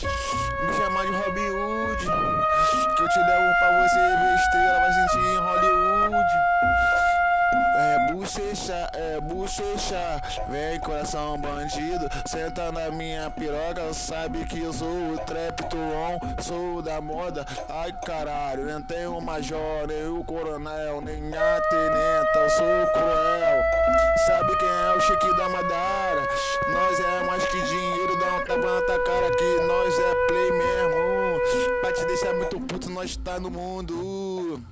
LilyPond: \new Staff \with { instrumentName = "flute" } { \time 4/4 \tempo 4 = 59 cis''2 dis''4 f''4 | fis''4 dis''4 f''2 | fis''1~ | fis''1~ |
fis''1~ | fis''4 dis''2 e''4 | dis''4 cis''2. | b'1 | }